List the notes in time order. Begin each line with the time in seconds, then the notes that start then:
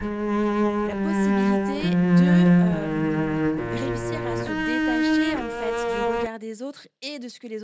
0.00 G#3
0.90 G3
1.82 F3
2.70 D#3
3.57 A#2
4.46 D#4
5.38 A#3